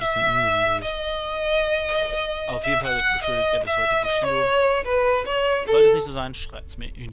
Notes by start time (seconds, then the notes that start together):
0.00 E5
0.81 D#5
2.62 E5
2.83 F#5
3.21 D#5
3.66 E5
4.04 D#5
4.24 C#5
4.84 B4
5.25 C#5
5.67 A4